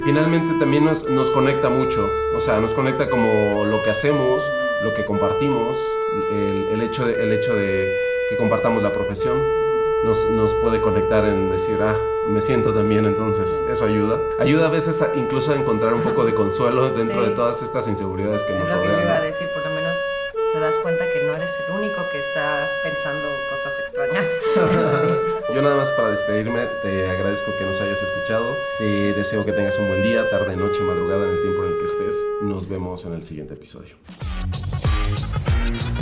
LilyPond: \new Staff \with { instrumentName = "clarinet" } { \time 4/4 \tempo 4 = 59 e'4 a'2 b'8 cis''8 | d''4 a'2 b'4~ | b'4 a'2.~ | a'1~ |
a'2 d''4 cis''4 | a'8 b'8 cis''2~ cis''8 b'8 | a'4 d''4 cis''2~ | cis''4 c''4 gis'2 | }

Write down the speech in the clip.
finalmente también nos, nos, conecta mucho, o sea, nos conecta como lo que hacemos, lo que compartimos, el, el, hecho, de, el hecho de que compartamos la profesión. Nos, nos, puede conectar en decir, ah, me siento también, entonces eso ayuda. Ayuda a veces incluso a encontrar un poco de consuelo dentro de todas estas inseguridades que nos rodean. Es lo que yo iba a decir, por lo menos te das cuenta que no eres el único que está pensando cosas extrañas. Yo nada más para despedirme, te agradezco que nos hayas escuchado. Te deseo que tengas un buen día, tarde, noche, madrugada, en el tiempo en el que estés. Nos vemos en el siguiente episodio.